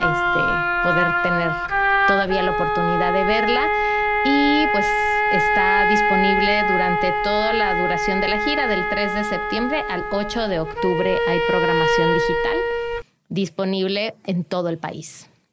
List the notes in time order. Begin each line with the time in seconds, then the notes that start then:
0.00 F4
1.69 G4
2.28 G#4
10.75 A#4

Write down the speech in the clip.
este, poder tener todavía la oportunidad de verla. Y pues está disponible durante toda la duración de la gira, del 3 de septiembre al 8 de octubre hay programación digital disponible en todo el país.